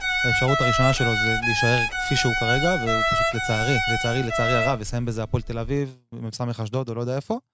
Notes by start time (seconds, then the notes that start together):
0.00 F#5
0.47 E5
0.97 F#5
1.42 G#5
1.91 F#5
2.86 E5
3.33 F#5
4.29 E5